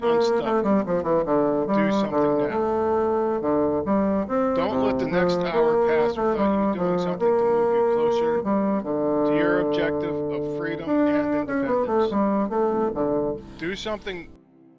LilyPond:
\new Staff \with { instrumentName = "bassoon" } { \time 4/4 \tempo 4 = 144 ais4 a8 g8 f8 e8 d4 | g4 d4 a2~ | a16 d4 g4 c'4 c8.~ | c16 f4 ais4. a8 g8.~ |
g16 f4 ais2~ ais8.~ | ais16 g4 d2~ d8.~ | d2 d'4. cis'8 | b8 a8 g4 a4 d4 | }